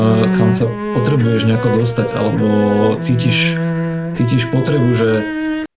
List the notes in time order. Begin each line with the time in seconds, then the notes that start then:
0.00 F#3
0.60 G#3
1.22 C#4
1.50 B3
1.79 A#3
2.38 B3
2.96 E3
4.17 E4
5.07 D#4